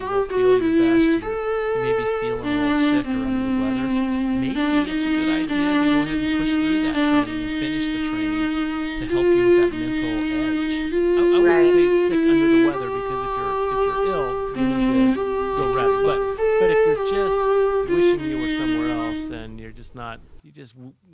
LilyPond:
\new Staff \with { instrumentName = "viola" } { \time 4/4 \tempo 4 = 99 g'8 fis'8 e'4 a'2 | d'4 c'2~ c'8 d'8 | dis'4 d'4 dis'4. d'8 | dis'2. f'4 |
dis'2 f'2 | e'4 g'2. | c'4 g'2 a'4 | g'4. f'8 dis'2 | }